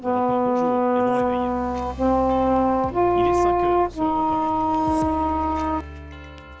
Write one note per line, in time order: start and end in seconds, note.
0.00 1.94 B3
1.95 2.91 C4
2.91 3.88 F4
3.93 5.81 D#4